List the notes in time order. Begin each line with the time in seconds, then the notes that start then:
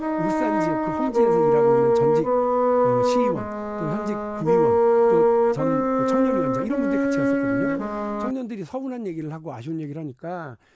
0.00 D#4
1.13 A#3
2.23 B3
3.34 G#3
4.44 A#3
5.56 C4
6.68 C#4
7.78 G#3